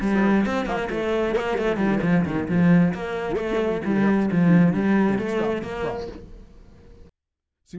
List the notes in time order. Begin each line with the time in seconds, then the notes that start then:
0.00 G3
0.45 C4
0.65 A#3
0.90 A3
1.35 A#3
1.57 A3
1.76 G3
2.02 F3
2.25 D#3
2.48 F3
2.94 A#3
3.36 A3
3.85 G3
4.31 F3
4.73 G3
5.18 A3
5.62 A#3